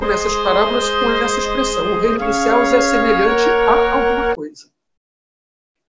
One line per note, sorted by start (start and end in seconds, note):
0.00 2.17 G#3
0.00 3.25 G#4
0.00 2.19 C5
0.00 2.18 D#5
2.18 3.27 C#4
2.18 4.35 C#5
2.18 3.25 F5
3.25 4.35 A#3
3.25 4.34 A#4
3.25 4.35 F#5